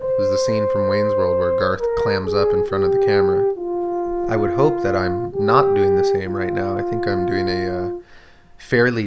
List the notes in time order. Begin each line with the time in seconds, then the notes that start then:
0.00 C5
1.79 A#4
2.23 G#4
2.67 G4
3.55 F4
5.32 G4
6.24 F4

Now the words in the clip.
it was the scene from wayne's world where garth clams up in front of the camera I would hope that I'm not doing the same right now. I think I'm doing a uh, fairly